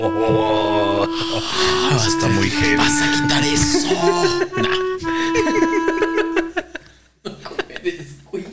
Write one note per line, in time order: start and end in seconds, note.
0.00 1.49 E4
1.52 2.00 F#4
2.00 2.49 E4
2.49 3.97 D4
3.97 4.47 F4
4.49 4.99 F#4
5.00 6.50 E4